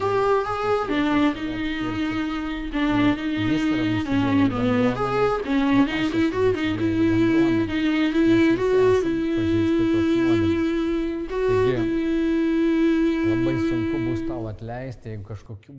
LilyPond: \new Staff \with { instrumentName = "viola" } { \time 4/4 \tempo 4 = 133 g'4 gis'4 d'4 dis'4~ | dis'2 d'4 dis'4~ | dis'4 cis'4 b4 gis'4 | cis'4 dis'8 e'8 fis'8 dis'8 e'4~ |
e'4 dis'4 e'4 fis'4 | e'1~ | e'4 fis'4 e'2~ | e'1 | }